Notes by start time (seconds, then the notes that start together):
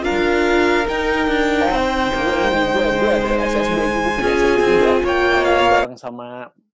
0.00 D4 F4 A#4 F5
0.87 D#4 G5
1.27 D4
1.70 C4 C5
2.14 A#3
2.52 G#3
3.38 G#5
4.18 C#4 F4 G#4
4.59 C4
5.03 A#3 C#5 G5
5.44 F5